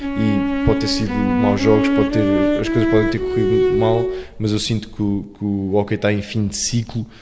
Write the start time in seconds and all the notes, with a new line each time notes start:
0.00 C#4
1.07 B3
1.58 C#4
2.10 D4
2.63 E4
3.16 F#4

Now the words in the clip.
e pode ter sido maus jogos, pode ter, as coisas podem ter corrido mal, mas eu sinto que o, que o hockey está em fim de ciclo,